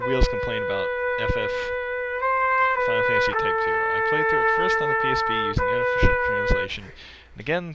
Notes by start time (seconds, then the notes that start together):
0.00 B4
2.21 C5
2.76 B4
3.34 A4
5.58 B4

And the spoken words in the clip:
Wheels complain about FF Final Fantasy Type Zero. I played through it first on the PSP using the unofficial translation, and again